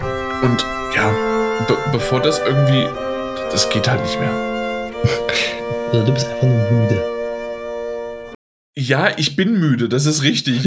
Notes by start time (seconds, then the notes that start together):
0.00 C4 G4 C5 E5
0.97 A3 A4 F5
1.96 B3 G4 D5
2.93 C4 C5 D#5
3.42 A#3
3.93 A3 F4 F5
4.90 A#3 A#4 D5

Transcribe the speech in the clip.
und ja, be bevor das irgendwie, das geht halt nicht mehr. Oder du bist einfach nur müde. Ja, ich bin müde, das ist richtig.